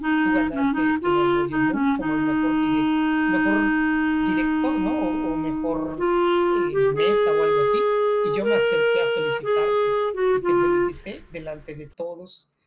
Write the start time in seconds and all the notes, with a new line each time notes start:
0.00 D#4
0.52 C#4
0.72 D#4
1.01 F4
1.49 D#4
1.72 C#4
1.98 D#4
5.97 F4
6.71 G4
6.94 G#4
8.41 A#4
9.42 G#4
10.14 F#4
10.41 F4